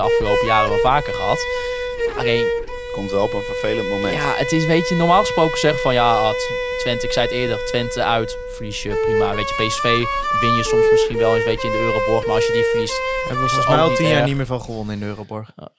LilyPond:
\new Staff \with { instrumentName = "viola" } { \time 4/4 \tempo 4 = 135 ais'8 b'8 cis''8 ais'8 b'2~ | b'8 ais'16 gis'16 ais'4 b'2~ | b'1~ | b'1~ |
b'1 | a'4 cis''4 d''8 cis''8 d''4 | a'4 ais'4 c''4. ais'8~ | ais'4 c''4 d''4 c''4 | }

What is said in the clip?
de afgelopen jaren wel vaker gehad. Alleen, Het komt wel op een vervelend moment. ja, het is, weet je, normaal gesproken zeggen van ja, had Twente, ik zei het eerder, Twente uit, verlies je prima. Weet je, PSV win je soms misschien wel eens, weet je, in de Euroborg. Maar als je die verliest, hebben we volgens mij al niet tien jaar erg. niet meer van gewonnen in de Euroborg.